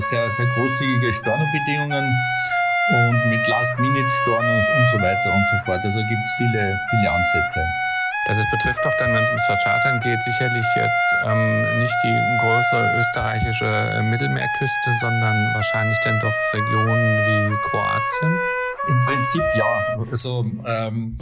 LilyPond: \new Staff \with { instrumentName = "trumpet" } { \time 4/4 \tempo 4 = 96 cis''2 gis''4 fis''4 | f''4 dis''4 cis''4 dis''4 | f''4 fis''2 f''4 | fis''4 gis''4 dis''4 f''4 |
fis''4 f''4 dis''4 f''4~ | f''4 fis''2 gis''4 | fis''4 e''4 dis''8 cis''8 dis''4 | cis''4 b'4 cis''4 dis''4 | }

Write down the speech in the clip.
sehr, sehr großzügige Stornobedingungen und mit Last-Minute-Stornos und so weiter und so fort. Also gibt es viele, viele Ansätze. Das es betrifft doch dann, wenn es ums Verchartern geht, sicherlich jetzt ähm, nicht die große österreichische äh, Mittelmeerküste, sondern wahrscheinlich dann doch Regionen wie Kroatien. Im Prinzip ja. Also ähm,